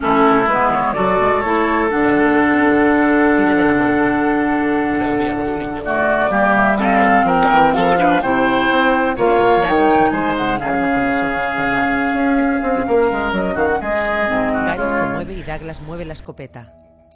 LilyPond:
<<
  \new Staff \with { instrumentName = "flute" } { \time 4/4 \tempo 4 = 126 a'4 b'8 cis''8 d''4 cis''4 | fis''1~ | fis''1~ | fis''16 d''4. e''8 f''4 g''8.~ |
g''16 f''4 g''2 f''8.~ | f''16 g''4 gis''8 fis''8 f''4.~ f''16~ | f''1 | dis''8 f''16 fis''16 dis''2 cis''4 | }
  \new Staff \with { instrumentName = "oboe" } { \time 4/4 e'2 a'2~ | a'1~ | a'1~ | a'16 fis'4 g'4 a'4 ais'8.~ |
ais'16 a'8 b'8 c''2 cis''8.~ | cis''4~ cis''16 c''4 gis'4.~ gis'16~ | gis'2. ais'4~ | ais'8 fis'8 gis'4. fis'8 f'4 | }
  \new Staff \with { instrumentName = "clarinet" } { \time 4/4 cis'4 b4 fis'4 e'4 | d'1~ | d'1~ | d'16 a4 ais4 c'4.~ c'16~ |
c'8. d'8 e'2 f'8.~ | f'16 dis'2 cis'4.~ cis'16~ | cis'1~ | cis'2 c'4 gis4 | }
  \new Staff \with { instrumentName = "bassoon" } { \time 4/4 a4 gis4 fis8 gis8 a4 | d1~ | d1~ | d4~ d16 g2 f8 e16~ |
e16 f4 c4 c'4 ais8.~ | ais16 dis4 gis4 cis4.~ cis16~ | cis4. cis'4 c'8 ais8 gis8 | fis8 dis8 gis4 gis,4 cis4 | }
>>